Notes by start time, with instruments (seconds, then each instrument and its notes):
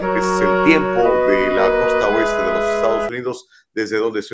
0.00 bassoon F#3, clarinet F#4, oboe A#4, flute C#5
1.01 bassoon B3, oboe B4, flute D#5
1.55 bassoon A#3
2.05 bassoon G#3, clarinet G#4, flute E5